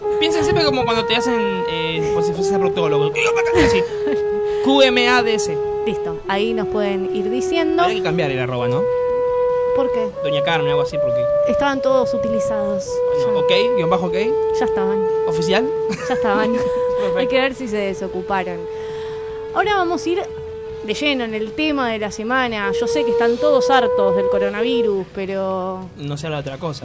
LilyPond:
\new Staff \with { instrumentName = "horn" } { \time 4/4 \tempo 4 = 77 gis'4 ais'4. gis'8 g'8 gis'8 | ais'4 gis'2. | fis'2. b'4~ | b'4 cis''8 b'8 d''4 cis''4~ |
cis''8 b'4. a'2~ | a'8 b'2 a'4.~ | a'1~ | a'4 ais'4 b'4. ais'8 | }